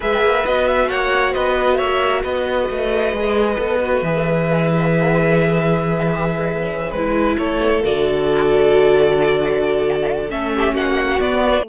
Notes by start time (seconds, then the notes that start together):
0.00 G#3 G#4 B4 E5
0.21 A#3
0.46 B3 F#4 D#5
0.67 E5
0.89 A#3 C#5 F#5
1.33 B3 B4 D#5
1.77 A#3 C#5 E5
2.22 B3 B4 D#5
2.69 A3
3.12 G#3 G#4
3.57 B3 A4
3.81 F#4
4.01 E3 G#4 E5
6.91 G#3 E4 B4
7.38 A3 A4 C#5
7.83 D3 F#4 D5
10.28 A3 C#4 E5
10.55 G4
10.73 A#3 F#4 F#5
11.19 B3 D5